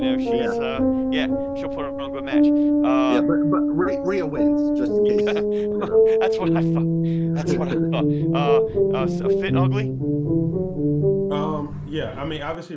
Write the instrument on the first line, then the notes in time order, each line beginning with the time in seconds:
tuba
0.00 C4
0.25 A#3
0.77 C4
1.29 C#4
2.30 D4
3.83 C#4
4.36 D4
4.87 G#3
5.90 A3
6.41 E3
7.46 F3
7.71 E3
7.97 D3
8.19 E3
8.45 A3
8.74 G3
8.99 F3
9.23 G3
9.48 C3
9.99 D3
10.26 E3
10.53 F#3
10.75 D3
11.00 G3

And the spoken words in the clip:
know, she's uh yeah, she'll put on a good match. Uh yeah, but but Rhea, Rhea wins just in case. you know. that's what I thought. That's what I thought. Uh, uh fit ugly. Um, yeah, I mean, obviously